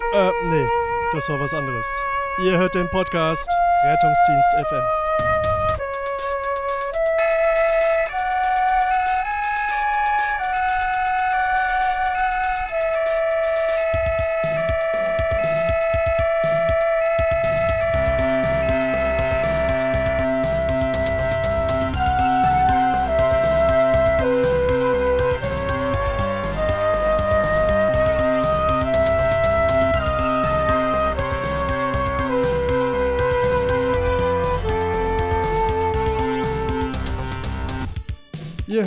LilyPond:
\new Staff \with { instrumentName = "flute" } { \time 4/4 \tempo 4 = 52 ais'4 cis''2 f''4 | dis''4 cis''4 e''4 fis''4 | gis''4 fis''2 e''4~ | e''1~ |
e''2. fis''4 | e''4 b'4 cis''4 dis''4~ | dis''4 e''4 dis''4 cis''4 | b'2 a'2 | }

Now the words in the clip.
Äh, nee, das war was anderes. Ihr hört den Podcast Rettungsdienst FM. Ihr